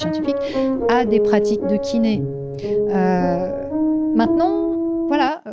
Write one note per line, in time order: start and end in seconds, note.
0.00 0.23 D#4
0.23 0.49 C#4
0.53 0.79 C4
0.80 1.05 A#3
1.05 1.58 G#3
1.61 2.13 C#4
2.13 2.62 C#3
2.62 3.15 G#3
3.19 3.70 C#4
3.70 4.23 D#4
4.25 5.28 E4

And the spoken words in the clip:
scientifiques, à des pratiques de kiné. Maintenant, voilà,